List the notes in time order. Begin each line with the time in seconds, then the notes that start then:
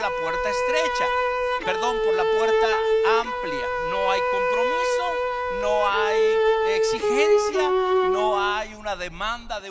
0.00 B4
1.63 A4
3.23 B4
5.92 A4
7.00 G#4
7.53 F#4